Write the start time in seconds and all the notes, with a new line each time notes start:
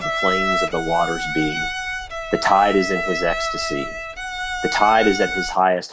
0.00 E5
0.71 F#5
2.10 E5
4.16 F#5